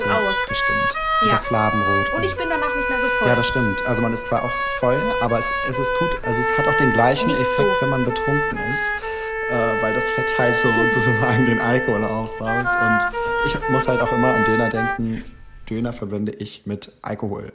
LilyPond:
\new Staff \with { instrumentName = "oboe" } { \time 4/4 \tempo 4 = 128 b'4 cis''4 dis''4 cis''4~ | cis''4 b'2.~ | b'4~ b'16 cis''4 b'4 cis''8.~ | cis''16 b'4 a'2 b'8.~ |
b'4~ b'16 a'4 gis'4 a'8.~ | a'1~ | a'2~ a'8 g'8 f'4 | ais'4 a'8 ais'8 a'4. g'8 | }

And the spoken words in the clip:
total Ja, aus. Das stimmt. Und Ja. Das Fladenbrot. Und ich bin danach nicht mehr so voll. ja, das stimmt. Also man ist zwar auch voll, aber es, es, es tut, also es hat auch den gleichen Nicht Effekt, so. wenn man betrunken ist, äh, weil das Fett halt so sozusagen den Alkohol aufsaugt. Und ich muss halt auch immer an Döner denken. Döner verbinde ich mit Alkohol.